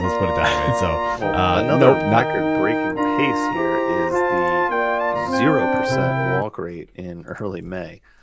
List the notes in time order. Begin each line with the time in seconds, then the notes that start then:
0.00 A#3 F4 D5 A#5
1.20 D#3 D#4 A#4 G5
2.35 D#4
2.96 D4 F4 A#5
3.53 E4 G4 C5
4.11 F4 A5
4.69 A#3 D5 G5
4.99 A5
5.15 A#5
5.27 C4 C5 G5
5.58 D4
5.88 C3 E4
6.16 A#4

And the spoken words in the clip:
Let's put it that way. So Well, uh, another nope, record-breaking pace here is the zero percent walk rate in early May.